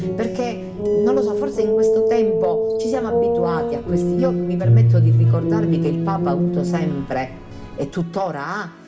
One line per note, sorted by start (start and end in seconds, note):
0.00 0.77 F#3
0.77 1.54 G#3
1.55 3.08 A3
3.08 3.85 A#3
3.86 4.62 F3
4.62 5.39 A#2
5.42 6.17 E3
6.17 6.94 F3